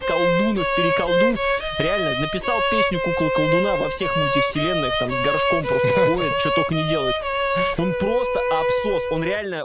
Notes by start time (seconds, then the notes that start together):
0.01 C5
0.56 C#5
1.06 C5
1.35 C#5
1.59 D#5
2.42 C#5
2.91 C5
3.99 C#5
4.54 D#5
5.09 C#5
5.63 B4
6.17 C#5
6.72 D#5
7.22 C#5
7.76 B4